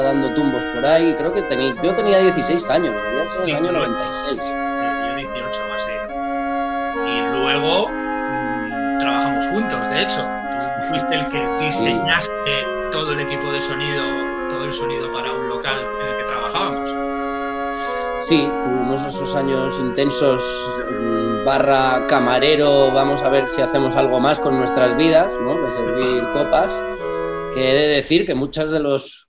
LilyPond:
<<
  \new Staff \with { instrumentName = "flute" } { \time 4/4 \tempo 4 = 69 fis''2 f''4 dis''4 | gis''4 f''4 dis''4 f''4 | fis''4 gis''4 f''4 fis''4 | f''4 fis''8 f''8 dis''4 cis''4~ |
cis''2 dis''4 f''4~ | f''4 fis''4 cis''4 dis''4~ | dis''4 e''4 fis''4 gis''4 | fis''8 e''8 dis''4 e''4 cis''4 | }
  \new Staff \with { instrumentName = "oboe" } { \time 4/4 ais'4. c''8 cis''4 c''4 | dis''4 cis''4 c''4 cis''4~ | cis''4 gis'2.~ | gis'4 cis''8 ais'8 c''4 gis'4~ |
gis'4 ais'4 c''4 cis''4~ | cis''2 ais'4 b'4 | dis''4 cis''4 b'2 | cis''4 b'2. | }
  \new Staff \with { instrumentName = "clarinet" } { \time 4/4 dis'2 gis'2~ | gis'1 | cis'4 dis'4 cis'4 gis4 | cis'2 gis'8 fis'8 f'4~ |
f'4. g'8 gis'2~ | gis'4 cis'4 fis'2 | gis'2 fis'4 e'4 | cis'4 fis'4 e'8 fis'8 gis'4 | }
  \new Staff \with { instrumentName = "bassoon" } { \time 4/4 dis'4 dis4 f8 fis8 gis4 | c'4 cis'4 gis4 cis'4 | ais4 c'4 cis'4 c'4 | cis'8 c'8 ais8 fis8 gis4 cis4 |
cis'8 c'8 ais4 gis4 cis'4~ | cis'8 b8 ais8 gis8 fis4 b4 | c'4 cis'4 dis'4 e'4 | ais4 b4 gis4 e4 | }
>>